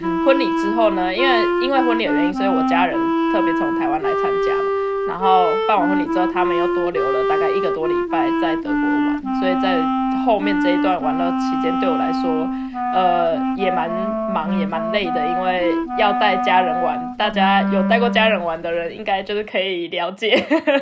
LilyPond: \new Staff \with { instrumentName = "clarinet" } { \time 4/4 \tempo 4 = 104 e'2 f'4 e'8 d'8 | c'4 e'2 g'4~ | g'4 a'4 d'8 e'8 f'4 | g'4. f'8 e'4 d'4 |
c'2 d'4 c'4~ | c'2 b4 c'8 b8 | a4 g8 a8 b4 e'8 b8~ | b4.~ b16 a16 g2 | }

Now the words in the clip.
婚礼之后呢，因为因为婚礼的原因，所以我家人特别从台湾来参加嘛。然后办完婚礼之后，他们又多留了大概一个多礼拜在德国玩，所以在后面这一段玩乐期间，对我来说，呃，也蛮忙也蛮累的，因为要带家人玩。大家有带过家人玩的人，应该就是可以了解